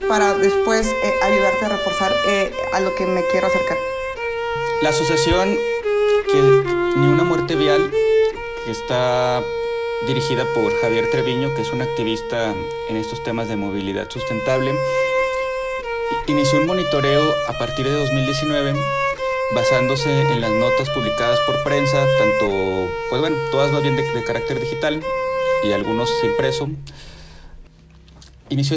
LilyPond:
\new Staff \with { instrumentName = "violin" } { \time 4/4 \tempo 4 = 72 g'4 c''4 d''4 c''4~ | c''4 ais'2 gis'8 g'8 | f'4 g'8 a'8 ais'2~ | ais'1~ |
ais'4 c''2 ais'8 c''8 | d''4 dis''4. cis''8 c''4 | ais'8 c''8 d''4 c''4 ais'4~ | ais'2 c''4 ais'4 | }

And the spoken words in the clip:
para después eh, ayudarte a reforzar eh, a lo que me quiero acercar. La asociación que, que, Ni una muerte vial, que está dirigida por Javier Treviño, que es un activista en estos temas de movilidad sustentable, inició un monitoreo a partir de 2019 basándose en las notas publicadas por prensa, tanto, pues bueno, todas más bien de, de carácter digital y algunos impreso. Inició